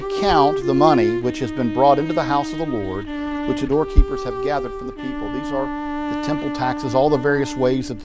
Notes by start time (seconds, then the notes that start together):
0.00 G4
0.61 F4
1.22 D#4
3.06 D4
3.72 G4
4.96 D4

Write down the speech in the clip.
count the money which has been brought into the house of the Lord, which the doorkeepers have gathered from the people. These are the temple taxes, all the various ways that the